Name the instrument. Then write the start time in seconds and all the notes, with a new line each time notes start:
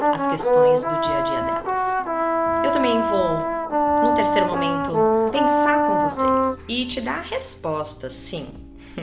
trombone
0.00 D4
0.16 C#4
0.43 B3
0.82 E4
1.65 F#4
2.05 E4
3.69 D4
4.53 C#4
4.91 A3
5.33 D4
6.15 C4